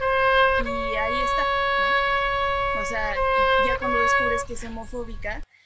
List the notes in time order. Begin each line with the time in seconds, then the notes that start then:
0.00 C5
0.64 C#5
3.15 C5
3.80 C#5